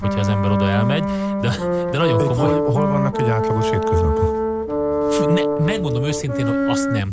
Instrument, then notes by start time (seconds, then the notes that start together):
bassoon
0.01 G3
1.57 F3
1.97 E3
2.35 D3
2.74 G3
3.11 A3
4.66 D3
6.26 C#4